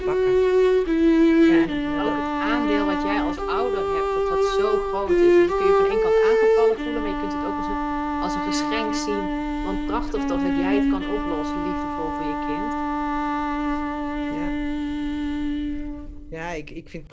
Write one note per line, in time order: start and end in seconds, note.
0.00 0.85 F#4
0.86 1.67 E4
1.67 3.36 D4
3.38 5.07 G4
5.07 5.49 F4
5.49 5.90 G4
5.90 6.75 A4
6.77 10.14 D4
10.14 10.99 C#4
10.99 16.06 D4